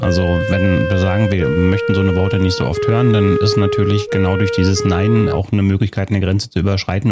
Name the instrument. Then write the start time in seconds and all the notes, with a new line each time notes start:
clarinet
0.00 C5
1.37 A#4
2.72 G#4
4.06 A#4
4.73 G#4